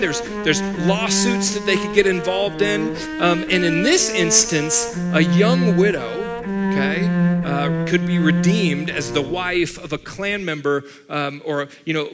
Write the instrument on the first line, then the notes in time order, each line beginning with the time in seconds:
cello
0.00 A#3
0.27 G#3
0.49 G3
0.76 F3
0.97 G3
1.48 G#3
1.99 A#3
2.46 D#3
2.98 D#4
3.49 D4
3.96 A3
4.43 A#3
4.94 F3
5.93 A#3
6.43 G3
6.93 F3
7.44 E3
7.91 F3
8.90 A#2